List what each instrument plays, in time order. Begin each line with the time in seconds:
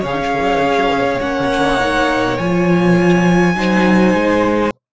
0.00 cello C#4, viola G#4, violin C#5 F5
1.19 cello A#3, viola C#4, violin F#5
1.79 viola D#4
2.37 cello F3, viola F4, violin G#5
3.55 cello F#3, viola D#4, violin C5
4.13 cello G#3